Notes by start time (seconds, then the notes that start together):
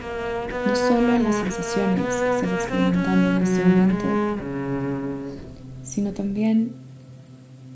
0.00 A#3
0.50 B3
0.96 A#3
1.20 G#3
1.48 A#3
1.97 B3
2.44 A#3
2.68 C4
2.94 C#4
3.40 F#3
3.90 G#3
4.39 C#3